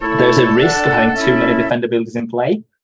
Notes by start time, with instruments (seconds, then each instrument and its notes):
0.00 bassoon A3, clarinet E4, oboe A4, flute C#5
0.56 bassoon D4, clarinet D4, flute F#5
1.13 bassoon C#4, clarinet E4, flute E5